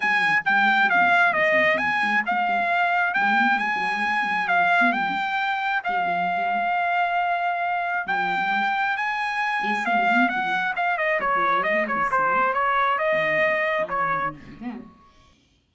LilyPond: \new Staff \with { instrumentName = "trumpet" } { \time 4/4 \tempo 4 = 134 gis''4 g''4 f''4 dis''4 | gis''4 f''2 g''4 | gis''2 f''4 g''4~ | g''4 f''2.~ |
f''2 g''2 | gis''2 f''4 fis''4 | f''8 dis''8 cis''4 dis''8 cis''8 c''4 | cis''4 dis''2 cis''4 | }